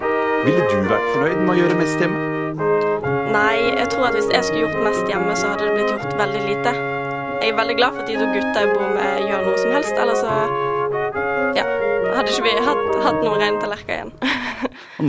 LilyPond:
<<
  \new Staff \with { instrumentName = "trumpet" } { \time 4/4 \tempo 4 = 140 dis''2 d''4 dis''4~ | dis''2 c''4 f''4~ | f''2 dis''2 | f''4 dis''4 f''2~ |
f''2~ f''8 fis''8 gis''4~ | gis''8 fis''8 f''8 dis''2~ dis''8 | cis''4. dis''8 f''4 fis''8 f''8 | dis''4 cis''2 c''4 | }
  \new Staff \with { instrumentName = "horn" } { \time 4/4 ais'4 c''4 ais'2~ | ais'2 gis'2~ | gis'4 ais'2 gis'4~ | gis'1~ |
gis'1 | c''4 cis''2 c''4 | gis'2 cis''2~ | cis''8 c''8 ais'2 gis'4 | }
  \new Staff \with { instrumentName = "trombone" } { \time 4/4 g'4~ g'16 gis'16 g'8 f'4 g'4~ | g'2 dis'4 cis'4~ | cis'2. c'4 | cis'4. c'8 cis'2~ |
cis'2. dis'4 | gis'2 ais'4 gis'8 fis'8 | f'4. fis'8 gis'4 ais'4~ | ais'8 gis'16 fis'16 f'4 dis'2 | }
  \new Staff \with { instrumentName = "tuba" } { \time 4/4 dis'4 gis4 ais4 dis4~ | dis2 gis4 cis4 | cis'8 c'8 ais8 gis8 fis8 dis8 gis8 fis8 | f8 fis8 gis4 cis2~ |
cis4 cis'2 c'4 | gis4 cis'4 fis4 gis4 | cis2 cis'8 c'8 ais8 gis8 | fis8 gis8 ais8 gis8 g8 dis8 gis4 | }
>>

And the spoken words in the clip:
Ville du vært fornøyd med å gjøre mest hjemme? Nei, jeg tror at hvis jeg skulle gjort mest hjemme, så hadde det blitt gjort veldig lite. Jeg er veldig glad for at de to gutta jeg bor med, gjør noe som helst. Ellers så ja, hadde ikke vi hatt, hatt noen ren tallerkener igjen. Og